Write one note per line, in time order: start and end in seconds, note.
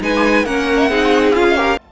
0.00 0.45 G#3
0.00 0.44 D#4
0.00 0.45 B4
0.00 0.45 G#5
0.45 0.89 A#3
0.45 0.90 C#4
0.45 0.90 A#4
0.45 1.34 F#5
0.89 1.33 C4
0.89 1.34 D#4
0.89 1.56 G#4
1.34 1.77 C#4
1.34 1.55 F4
1.34 1.77 F5
1.55 1.77 G4
1.55 1.77 A#4